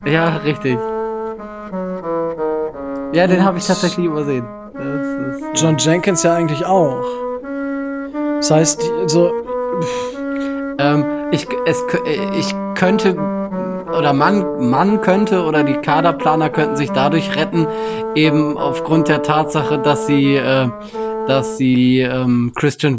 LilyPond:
\new Staff \with { instrumentName = "bassoon" } { \time 4/4 \tempo 4 = 89 gis4 a4 gis8 fis8 e8 dis8 | cis4 gis2 cis'4 | dis'4 e'4 b4 cis'4 | d'4 ais4 b4 cis'4 |
d'4 b4 g4 a8 g8 | fis8 e8 d4 a4 d'8 cis'8 | b8 a8 g4 a4 d8 e8 | d4 a4 gis4 a4 | }